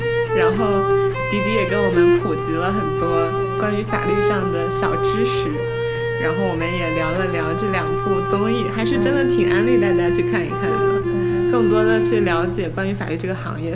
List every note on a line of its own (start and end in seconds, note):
0.00 0.27 A#4
0.27 0.54 A4
0.56 1.11 G4
1.14 1.69 C5
1.69 1.93 A#4
1.93 2.19 F4
2.19 3.84 G4
3.88 4.40 G#4
4.40 5.50 G4
5.52 6.60 A#4
6.60 7.15 C5
7.16 8.81 G4
8.81 10.46 F4
10.49 11.02 G4
11.02 12.68 F4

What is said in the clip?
然后迪迪也跟我们普及了很多关于法律上的小知识，然后我们也聊了聊这两部综艺，还是真的挺安利大家去看一看的，更多的去了解关于法律这个行业。